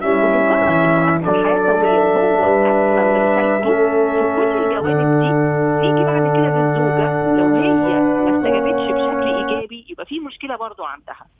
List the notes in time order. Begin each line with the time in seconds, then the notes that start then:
0.00 G3 C#4 E4 E5
0.66 E3
1.21 F#3 D4 A4 D5
1.84 E5
2.42 G3 B4
3.63 A3 C#4 A4
4.80 D3 D4 F#5
7.23 D4
7.82 B4
8.41 A#3 C#4 C#5